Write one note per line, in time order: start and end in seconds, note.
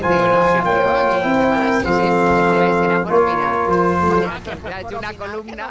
0.00 0.64 F3
0.00 1.21 F4
0.00 0.61 C5
0.00 0.62 G#5
0.64 1.24 A#3
0.64 1.26 C#5
0.64 1.85 G5
1.21 1.85 C4
1.21 1.82 E4
1.21 1.55 C5
1.55 1.86 A#4
1.84 3.08 F3
1.84 3.07 C4
1.84 3.08 A4
1.84 3.07 F5
3.07 3.67 A#3
3.07 4.30 F4
3.07 3.99 A#4
3.07 3.70 C#5
3.67 4.28 F3
3.67 4.31 C5
4.00 4.30 A4